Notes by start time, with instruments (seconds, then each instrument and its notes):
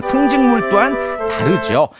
0.00 bassoon B3, clarinet G4, oboe D5, flute G5
0.59 bassoon C4, flute E5
0.89 bassoon B3
1.17 bassoon A3, clarinet A4, oboe C5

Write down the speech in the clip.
상징물 또한 다르죠.